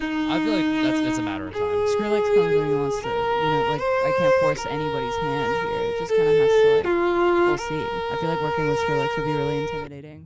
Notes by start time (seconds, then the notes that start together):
0.00 D#4
1.53 G#4
3.02 A#4
3.78 C5
4.56 A#4
6.08 A4
6.84 F4
7.57 A#4